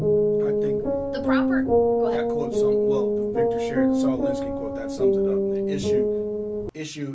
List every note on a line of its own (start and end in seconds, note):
0.00 0.83 G#3
0.84 1.23 C#4
1.23 1.65 C4
1.67 2.51 A#3
2.51 3.34 G#3
3.34 3.74 A#3
3.74 4.16 C4
4.19 4.98 C#4
4.98 5.81 G3
5.82 6.65 G#3